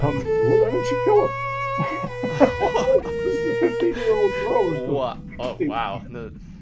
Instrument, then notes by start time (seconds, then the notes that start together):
viola
0.00 B4
0.24 A4
0.69 B4
1.16 C#5
2.07 B4
3.03 A#4
3.97 B4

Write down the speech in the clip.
come into the woods, and then she'd kill them. this is a 15 year old girl. Oh, wow.